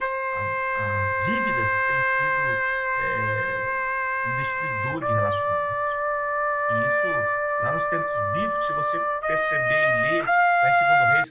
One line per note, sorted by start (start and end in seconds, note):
0.00 5.00 C5
5.00 9.22 D5
9.22 10.22 D#5
10.26 11.24 F5